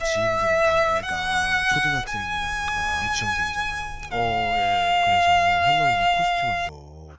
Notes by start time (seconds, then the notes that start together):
0.00 E5
1.02 F#5
2.06 G#5
4.11 F5